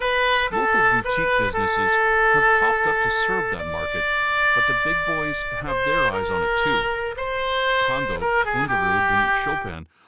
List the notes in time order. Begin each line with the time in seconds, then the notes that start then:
0.00 B4
0.51 A4
1.04 B4
1.53 A4
3.58 D5
5.67 C5
6.12 A#4
7.16 C5
8.20 A#4
8.45 G#4
8.68 G4